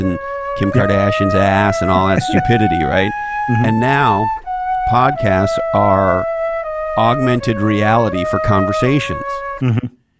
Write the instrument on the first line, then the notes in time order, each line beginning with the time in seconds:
flute
0.00 C#5
0.71 D#5
1.43 E5
2.18 F#5
2.91 G#5
3.66 A5
4.44 F#5
5.15 E5
6.63 D#5
7.39 C#5
8.12 D#5
8.85 C#5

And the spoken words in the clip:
and Kim Kardashian's ass and all that stupidity, right? Mm-hmm. And now podcasts are augmented reality for conversations. Mm-hmm.